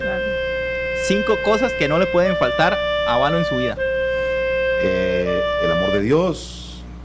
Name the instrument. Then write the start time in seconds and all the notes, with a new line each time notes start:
clarinet
0.00 C5
2.23 D5
3.76 C5
5.25 D5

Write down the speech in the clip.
tarde. Cinco cosas que no le pueden faltar a Valo en su vida. Eh, el amor de Dios,